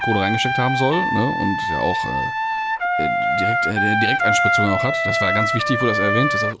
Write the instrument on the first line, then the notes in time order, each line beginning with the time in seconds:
trumpet
0.00 G5
0.91 A5
2.80 F5
3.75 G5
4.20 F5
4.67 E5
5.58 D5